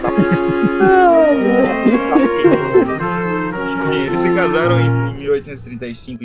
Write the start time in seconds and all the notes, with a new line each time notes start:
0.00 C#4 F4 G#4
1.07 A#3 A#4
1.13 D#5
1.37 G3 C4
1.64 A3 C5
1.90 A#3 C#4 C#5
2.17 F4 A#4
2.43 D#3 F#4 C5
2.72 C4 A4
2.85 G4 D#5
2.98 F3 F4 A4 C5
3.25 D#4
3.51 F#3 C#4 A#4
3.81 D#3 F#4
4.06 F3 C4 F4 A4
4.34 C#4
4.46 D#4
4.59 A#2 C#4 A#4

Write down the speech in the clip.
da puta. Ai, ai. Enfim, eles se casaram em, em 1835